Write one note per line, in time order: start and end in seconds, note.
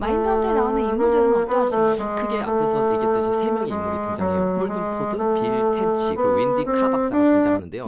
0.02 0.97 A3
0.97 1.46 A#3
1.47 1.71 B3
1.71 1.95 A3
1.98 2.45 G#3
2.45 3.68 A3
3.69 4.18 G#3
4.18 4.67 F#3
4.67 5.16 G#3
5.17 6.15 A3
6.15 6.64 B3
6.65 7.11 C4
7.11 7.60 D4